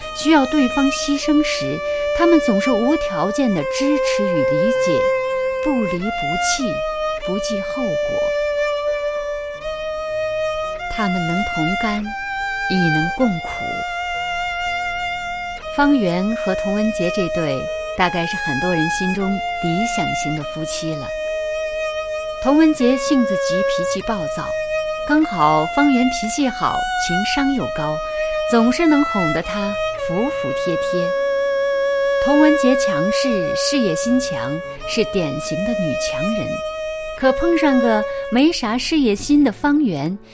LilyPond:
\new Staff \with { instrumentName = "violin" } { \time 4/4 \tempo 4 = 50 dis''4 d''2 c''4~ | c''4 f''8 dis''8 d''2 | dis''4 f''4 g''4 f''4~ | f''4 dis''2 gis''4 |
f''4 dis''2 cis''4 | dis''4 f''4 fis''4 dis''4 | e''8 dis''8 cis''2.~ | cis''4 dis''2 cis''4 | }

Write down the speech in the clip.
需要对方牺牲时，他们总是无条件的支持与理解，不离不弃，不计后果。他们能同甘，亦能共苦。方圆和童文杰这对，大概是很多人心中理想型的夫妻了。童文杰性子急，脾气暴躁。刚好方圆脾气好，情商又高，总是能哄得他服服帖帖。童文杰强势，事业心强，是典型的女强人。可碰上个没啥事业心的方圆，